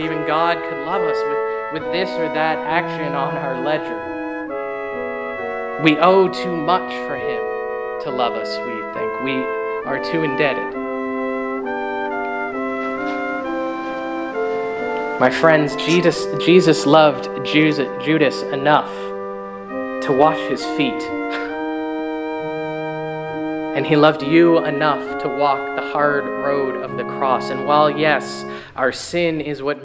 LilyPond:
<<
  \new Staff \with { instrumentName = "trumpet" } { \time 4/4 \tempo 4 = 67 e''2 fis''4 gis''4~ | gis''4 e''2 dis''4~ | dis''4 e''4 c''4 d''4 | e''4 g''8 f''8 e''8 f''8 g''4 |
f''4 e''4 d''2~ | d''2 dis''4 f''4 | g''2. dis''4 | f''4 dis''4 cis''2 | }
  \new Staff \with { instrumentName = "horn" } { \time 4/4 b'4 cis''4 b'2~ | b'4 cis''2 b'4~ | b'2 a'4 g'4~ | g'2. c''8 e'8 |
a'4 g'8 a'8 b'2~ | b'2 c''4 ais'4~ | ais'2. gis'4~ | gis'4. fis'8 f'2 | }
  \new Staff \with { instrumentName = "trombone" } { \time 4/4 gis'4 a'4 dis'4 e'4~ | e'4 gis'4 fis'2~ | fis'4 e'2 d'4 | c'4 d'4 c'2~ |
c'8 d'8 e'8 f'8 g'2~ | g'2. f'4 | dis'1 | cis'4 c'4 gis2 | }
  \new Staff \with { instrumentName = "tuba" } { \time 4/4 e'4 a4 b4 e4 | e'8 dis'8 cis'8 b8 ais4 b4 | a4 gis4 a4 b4 | c'4 b4 c'8 d'8 e'4 |
a8 b8 c'4 g2~ | g2 c'8 d'8 dis'8 d'8 | dis'4 dis4 dis'4 c'4 | cis'4 gis4 cis2 | }
>>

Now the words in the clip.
even God could love us with, with this or that action on our ledger. We owe too much for him to love us, we think. We are too indebted. My friends, Jesus, Jesus loved Judas enough to wash his feet. And he loved you enough to walk the hard road of the cross. And while, yes, our sin is what